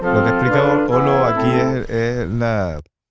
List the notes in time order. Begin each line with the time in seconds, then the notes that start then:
0.00 F3 C4 F4 A4
0.44 D3 D4 B4
0.88 E3 B3 E4 G#4
1.31 A2 C4 A4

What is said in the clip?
Lo que explica Olo aquí es, la,